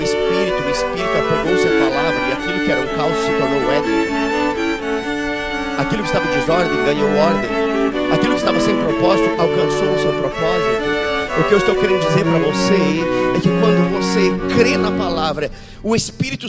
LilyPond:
<<
  \new Staff \with { instrumentName = "violin" } { \time 4/4 \tempo 4 = 125 d''2 e''4 fis''4 | g''4 fis''4 e''2 | a''4. g''8 fis''2~ | fis''8 g''4 fis''4 e''4.~ |
e''8 d''2 cis''4 d''8~ | d''4. e''4 fis''4 e''8 | fis''8 d''4 cis''4. b'4 | cis''4 ais'4 fis'2 | }
  \new Staff \with { instrumentName = "violin" } { \time 4/4 a'4 b'4 cis''8 b'8 a'4 | b'4 a'2.~ | a'1~ | a'8 b'4 fis'4 b'4 a'8 |
g'8 fis'4 e'4 a'4.~ | a'4. cis''4 d''4 cis''8~ | cis''8 b'4 ais'16 gis'16 ais'4 fis'4 | gis'4 fis'4 cis'2 | }
  \new Staff \with { instrumentName = "viola" } { \time 4/4 fis'4. g'4. fis'8 e'8 | d'2 cis'4. d'8 | e'8 cis'8 d'8 e'8 cis'8 d'4.~ | d'2.~ d'8 cis'8~ |
cis'8 d'4 b4 e'4 fis'8~ | fis'4. a'2 g'8 | fis'4 g'8 e'8 cis'8 fis'16 e'16 dis'4 | cis'2 ais2 | }
  \new Staff \with { instrumentName = "cello" } { \time 4/4 d'8 cis'8 b4 a4 d'8 cis'8 | b8 cis'8 d'4 a4. b8 | cis'8 a8 b8 cis'8 a8 d'4 cis'8~ | cis'8 b4 a4 g4 a8~ |
a8 b4 gis4 a4 d8~ | d4. a4 d'8 cis'8 b8 | ais8 b8 e4 fis4 b,4 | f4 fis4 fis,2 | }
>>